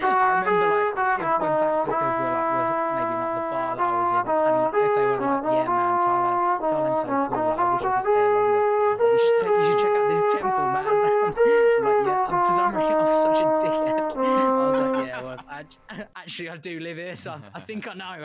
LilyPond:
\new Staff \with { instrumentName = "trombone" } { \time 4/4 \tempo 4 = 127 fis'4 gis'4 fis'8 e'8 dis'4 | e'1 | f'4 dis'4 gis'4 cis'8 dis'8 | f'2 dis'4 cis'8 dis'8 |
f'8 fis'8 gis'2 ais'4 | gis'2 fis'4 gis'4 | ais'4 gis'8 fis'8 f'4 dis'4~ | dis'2 c'2 | }